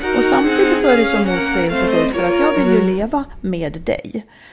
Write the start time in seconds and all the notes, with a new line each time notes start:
0.00 D#4 F#4 A#4 F#5
0.42 C4 D#4 G#4
0.82 C#4 F5
1.25 A#3 A#4 F#5
1.67 A3 C4 C5 F5
1.90 D#5
2.12 A#3 F4 A#4 C#5
2.53 F#3 F#4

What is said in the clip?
Och samtidigt så är det så motsägelsefullt för att jag vill ju leva med dig.